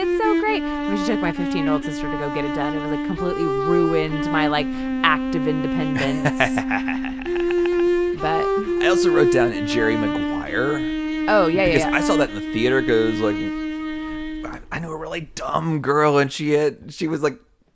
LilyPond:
\new Staff \with { instrumentName = "viola" } { \time 4/4 \tempo 4 = 132 f'8 e'8 d'2 cis'4 | d'2. g'4~ | g'4 d'4 c'2~ | c'1 |
f'2 g'4 f'4~ | f'4 d'2 dis'4~ | dis'2 d'4 dis'4~ | dis'1 | }